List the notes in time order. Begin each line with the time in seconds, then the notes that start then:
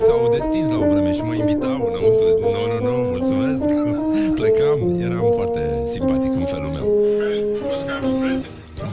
0.00 A#3
0.39 D#4
0.80 D4
1.18 D#4
1.38 D4
1.60 C4
1.79 A#3
2.01 A3
2.41 A#3
2.80 B3
3.19 C4
3.60 D4
3.97 D#4
4.39 A3
4.80 F3
5.19 A#3
5.99 C4
6.39 C#4
6.80 G#3
7.61 C#4
8.01 C4